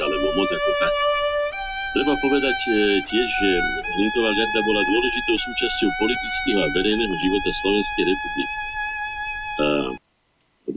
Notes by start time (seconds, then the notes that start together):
0.00 D5
1.51 G5
3.09 F#5
3.83 G#5
5.36 F#5
6.91 G#5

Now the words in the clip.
alebo moc ako tak. Treba povedať e, tiež, že Hlinková garda bola dôležitou súčasťou politického a verejného života Slovenskej republiky. V